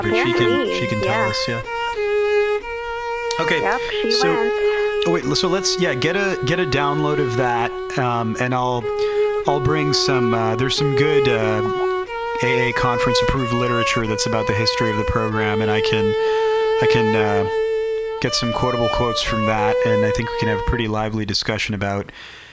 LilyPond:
\new Staff \with { instrumentName = "violin" } { \time 4/4 \tempo 4 = 92 f'4 c''4. ais'8 gis'4 | ais'2 gis'2 | fis'1~ | fis'4. gis'4 fis'4.~ |
fis'8 gis'4 fis'4 ais'4 b'8~ | b'8 cis''4 b'2 a'8~ | a'1 | d''4. cis''8 b'4 ais'4 | }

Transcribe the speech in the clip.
but she can Apparently, she can tell yeah. us, yeah. Okay. Yep, she so, went. Oh wait, so let's yeah get a get a download of that, um, and I'll I'll bring some. Uh, there's some good uh, AA conference approved literature that's about the history of the program, and I can I can uh, get some quotable quotes from that, and I think we can have a pretty lively discussion about